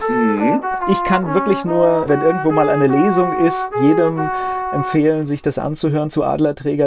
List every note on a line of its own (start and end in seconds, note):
0.00 0.38 A4
0.38 0.59 D4
0.62 0.81 F#4
0.81 1.22 F4
1.25 1.66 C#4
1.66 2.07 D#4
2.07 2.49 F#4
2.49 2.89 G#4
2.89 3.71 F#4
3.71 4.13 G#4
4.16 4.99 F#4